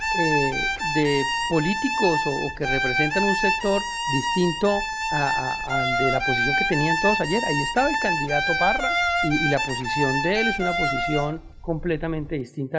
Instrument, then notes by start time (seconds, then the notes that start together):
violin
0.00 A5
0.51 G5
0.79 A5
1.04 A#5
1.52 A5
2.63 G5
3.10 A5
3.60 A#5
4.64 A5
5.69 F5
6.20 G5
6.71 A5
7.23 A#5
7.75 A5
8.28 G5
8.79 F5
9.30 G5
9.56 A5
9.68 A#5
9.84 A5
10.34 G5
10.59 F5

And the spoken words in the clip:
eh, de políticos o, o que representan un sector distinto al de la posición que tenían todos ayer. Ahí estaba el candidato Parra y, y la posición de él es una posición completamente distinta